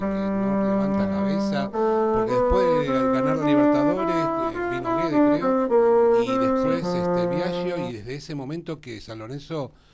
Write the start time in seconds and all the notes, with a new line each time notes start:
0.00 G3
1.72 A3
2.27 B3
2.86 C4
3.39 D4
3.96 E4
4.53 F4
4.83 E4
5.10 D4
5.40 C4
5.68 A#3
6.25 C4
6.81 F3